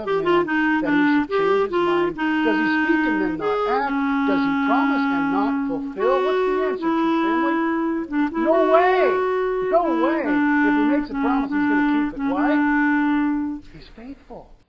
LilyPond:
\new Staff \with { instrumentName = "clarinet" } { \time 4/4 \tempo 4 = 141 g'8 f'8 dis'4 d'4 g'4 | f'4 dis'2. | gis'4 cis'2.~ | cis'2 fis'2 |
e'2. d'8 e'8 | fis'2. e'4 | d'2 cis'4 d'4~ | d'8 cis'8 d'2. | }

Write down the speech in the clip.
of man that he should change his mind. Does he speak and then not act? Does he promise and not fulfill? What's the answer, church family? No way. No way. If he makes a promise, he's going to keep it. Why? He's faithful.